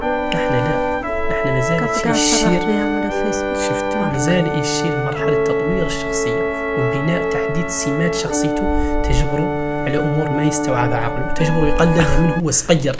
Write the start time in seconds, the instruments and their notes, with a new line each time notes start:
0.00 tuba B3, trombone D4, horn B4, trumpet G5
1.00 tuba C#4, trombone E4, horn A4, trumpet E5
2.06 tuba D4, trombone D4, trumpet F#5
3.08 tuba G3, horn B4, trumpet G5
4.12 tuba D3, horn A4, trumpet F#5
5.15 tuba A3, trombone C#4, trumpet E5
8.27 trombone D4, tuba D4, trumpet F#5
9.28 tuba D3
10.35 tuba D4
10.85 tuba C#4
11.36 tuba B3, horn B4, trumpet G#5